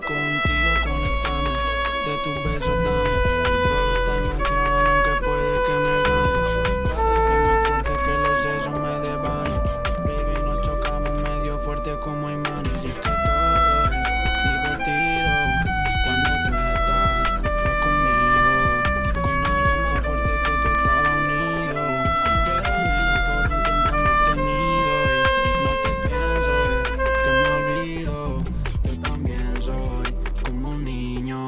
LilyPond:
\new Staff \with { instrumentName = "oboe" } { \time 4/4 \tempo 4 = 69 e''4 cis''2 b'4~ | b'4 cis''4 b'2 | a'4 cis''4 d''2~ | d''2. e''4 |
fis''4 g''4 fis''4 e''4 | d''2 cis''4 d''4~ | d''4 e''4 f''4 e''8 d''8 | c''2 b'4 c''4 | }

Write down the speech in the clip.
Contigo conectame, de tus besos dame. Controlo esta emoción, aunque puede que me gane. Tú haces que me esfuerce, que los sesos me devanen. Baby, nos chocamos medio fuerte como imanes.